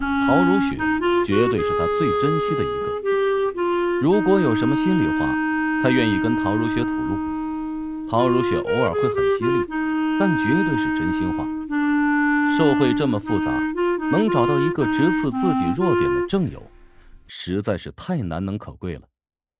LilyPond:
\new Staff \with { instrumentName = "clarinet" } { \time 4/4 \tempo 4 = 118 cis'4. dis'8 f'8 fis'8 gis'4~ | gis'2 g'4 f'4 | dis'1~ | dis'1 |
f'4 ais'8 gis'8 g'8 f'8 dis'4~ | dis'2. d'4~ | d'2 dis'4 f'8 dis'8 | f'4 dis'4 c'4 f'4 | }